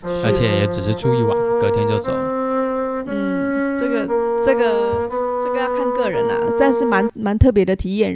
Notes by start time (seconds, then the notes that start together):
0.03 F3
1.01 A#3
2.03 C4
3.05 C#4
4.07 A#3
5.08 B3
6.12 A#3